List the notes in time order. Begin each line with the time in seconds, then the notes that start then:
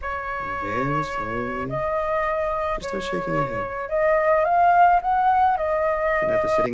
0.01 C#5
1.68 D#5
2.81 C#5
3.89 D#5
4.44 F5
5.01 F#5
5.57 D#5